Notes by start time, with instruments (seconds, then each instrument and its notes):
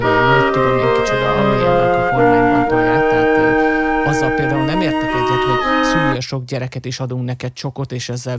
0.00 bassoon D#4, clarinet G4, oboe A#4, flute D#5
0.27 bassoon C#4
0.52 bassoon C4, oboe C5
0.81 bassoon A#3
1.05 bassoon G#3, clarinet G#4
1.35 bassoon G3
1.57 bassoon F3, flute F5
2.13 bassoon A#3, clarinet D4, oboe A#4
2.66 bassoon D#3, clarinet D#4, flute G5
4.54 bassoon D#4, flute A#5
5.07 clarinet F#4, oboe D#5
5.60 bassoon C4, clarinet D#4, flute G#5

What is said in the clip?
mit tudom én kicsoda, amilyenek a kormányban tolják, tehát azzal például nem értek egyet, hogy szülje sok gyereket és adunk neked csokot, és ezzel